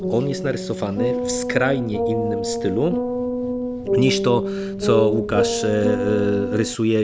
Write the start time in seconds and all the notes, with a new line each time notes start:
0.00 F#3
0.96 B3
1.93 A#3
2.89 B3
3.85 G3
4.80 G#3
5.34 A#3
5.82 B3